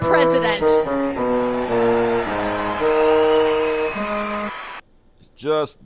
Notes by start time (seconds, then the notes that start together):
0.00 E3
0.60 D#3
0.84 C#3
1.14 B2
1.67 A#2
2.25 G#2
2.78 D#3
3.95 G#3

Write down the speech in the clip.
president. Just